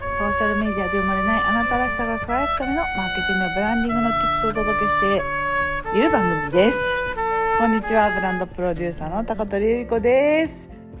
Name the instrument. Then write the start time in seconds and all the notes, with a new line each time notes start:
oboe
0.00 C#5
0.64 D5
2.28 E5
2.61 F#5
3.88 E5
4.54 D5
5.17 C#5
5.84 A4
6.51 B4
7.16 A4
7.82 G#4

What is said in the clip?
ソーシャルメディアで生まれないあなたらしさが輝くためのマーケティングやブランディングの tips をお届けして いる番組です。こんにちは。ブランドプロデューサーの高取ゆり子です。